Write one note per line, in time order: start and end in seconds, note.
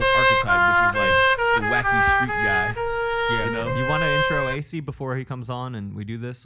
0.00 0.44 C5
0.47 0.93 F4
0.94 1.37 C5
1.37 1.60 A#4
1.61 1.83 G#4
1.83 2.27 G4
2.27 2.73 G#4
2.76 3.65 A#4
3.65 4.57 C5